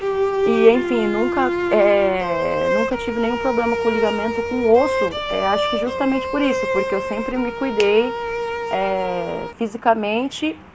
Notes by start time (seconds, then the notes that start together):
0.00 G4
0.73 F4
2.20 C5
2.91 A#4
4.74 C5
5.11 D5
5.87 C5
7.34 A#4